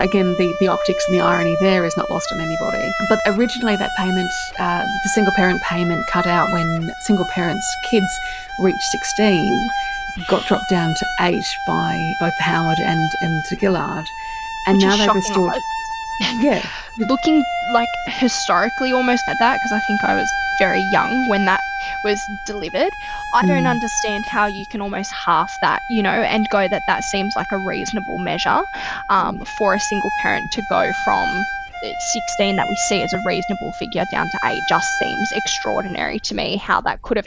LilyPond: \new Staff \with { instrumentName = "violin" } { \time 4/4 \tempo 4 = 53 d''2 e''4 fis''4 | g''4 e''4 fis''4. g''8~ | g''4 fis''4 g''2 | a''2. f''4 |
g''1 | gis''2 g''2~ | g''2 gis''4 g''4 | f''2 g''2 | }